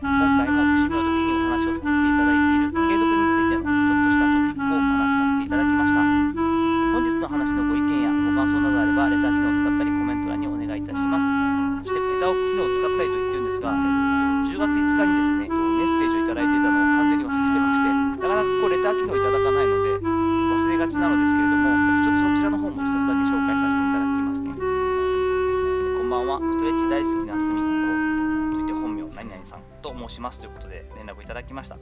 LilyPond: \new Staff \with { instrumentName = "clarinet" } { \time 4/4 \tempo 4 = 66 cis'8 d'8 e'4 d'4 e'4 | d'4 cis'4 d'4 e'4 | d'1 | cis'4 fis'2 cis'4 |
d'4 e'4 d'4 cis'4 | fis'4 g'4 e'4 d'4~ | d'4 cis'2 fis'4~ | fis'4 e'4 dis'2 | }